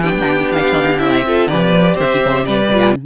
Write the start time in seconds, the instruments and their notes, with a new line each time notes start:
0.00 cello B3, viola D4, violin G4 G5
0.52 violin F5
0.98 cello C4, viola E4, violin E5
1.26 viola F4, violin A4
1.48 cello F3, viola G4, violin B4 D5
1.94 cello C4, violin C5 E5
2.45 cello G3, violin B4 D5
2.72 viola F4